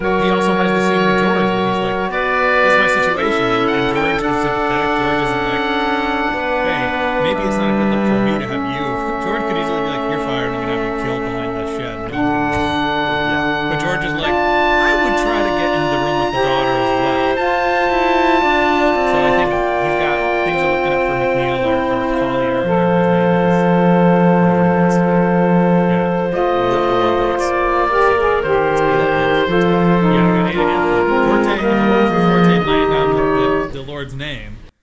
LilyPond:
<<
  \new Staff \with { instrumentName = "oboe" } { \time 4/4 \tempo 4 = 57 cis''2 d''4 e''8 fis''16 g''16 | fis''2. e''4~ | e''2.~ e''8 fis''8~ | fis''4. a''4 ais''4.~ |
ais''8 a''2 g''4.~ | g''4 f''2.~ | f''4 dis''4 d''4 c''4~ | c''4 ais'4 dis''4. cis''8 | }
  \new Staff \with { instrumentName = "clarinet" } { \time 4/4 ais'2 b'4 a'4~ | a'2 b'2 | a'1~ | a'4. d''2 c''8~ |
c''4. d''2 c''8~ | c''1~ | c''2~ c''8 ais'4. | a'4 f'4 ais'8 gis'8 g'4 | }
  \new Staff \with { instrumentName = "saxophone" } { \time 4/4 fis'2. e'4 | d'1 | cis'2.~ cis'8 d'8~ | d'4. f'2 g'8~ |
g'8 f'2.~ f'8~ | f'8 e'4 a'2~ a'8~ | a'4 f'4. g'16 gis'16 g'4 | f'8 dis'8 d'8 c'8 ais4 dis'4 | }
  \new Staff \with { instrumentName = "cello" } { \time 4/4 fis2 b4 cis'4 | d'4 cis'4 b4 g4 | a2.~ a8 d8~ | d4. d'2 e'8~ |
e'8 f'8 e'8 d'8 c'8 ais4 c'8~ | c'4. f2~ f8~ | f4 a4 ais4 dis4 | f4 ais8 gis8 g8 f8 dis4 | }
>>